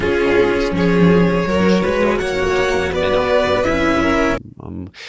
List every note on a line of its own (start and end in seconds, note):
0.00 0.71 C#4
0.00 1.48 C#4
0.00 0.72 F4
0.00 0.73 G#4
0.71 1.44 F3
0.71 1.47 G#4
0.71 2.18 C#5
1.46 1.83 F#3
1.46 3.64 F#4
1.46 1.81 A#4
1.81 2.20 G#3
1.81 2.18 B4
2.18 2.91 A#3
2.18 2.92 C#5
2.18 2.91 F#5
2.91 3.65 B3
2.91 4.01 B4
2.91 3.63 D5
3.63 4.38 C#4
3.63 4.37 E4
3.63 4.36 E5
4.01 4.38 A#4